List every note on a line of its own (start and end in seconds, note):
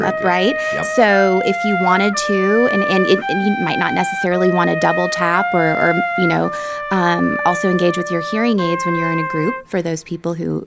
0.00 1.07 D#5
1.08 2.13 F5
2.13 3.20 D5
3.21 4.28 G5
4.30 5.32 D#5
5.32 6.39 F5
6.43 8.57 D5
8.57 9.64 C5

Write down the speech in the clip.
Very up right. Yep. So if you wanted to, and, and, it, and you might not necessarily want to double tap or, or you know, um, also engage with your hearing aids when you're in a group for those people who,